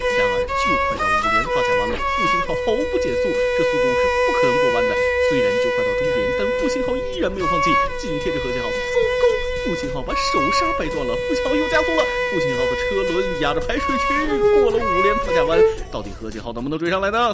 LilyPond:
\new Staff \with { instrumentName = "viola" } { \time 4/4 \tempo 4 = 122 b'4 cis''4 dis''8 e''8 b'4 | cis''4 b'2.~ | b'1~ | b'2. cis''4 |
b'1~ | b'8 cis''4. b'2~ | b'1 | cis''4 gis'4 cis''4 b'8 a'8 | }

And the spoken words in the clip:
然而，就快到五连发卡弯了，复兴号毫不减速，这速度是不可能过弯的。虽然就快到终点，但复兴号依然没有放弃，紧贴着和谐号。”糟糕！复兴号把手刹掰断了，复兴号又加速了。复兴号的车轮压着排水渠，过了五连发卡弯，到底和谐号能不能追上来呢？